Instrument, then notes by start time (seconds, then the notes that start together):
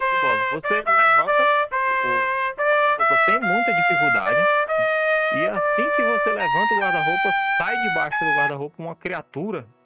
trumpet
0.00 C5
0.63 D5
0.85 E5
1.26 D5
1.71 C5
2.57 D5
2.98 E5
3.41 F5
4.24 D5
4.68 D#5
5.54 D5
6.39 A#5
6.80 G5
7.65 F#5
8.10 G#5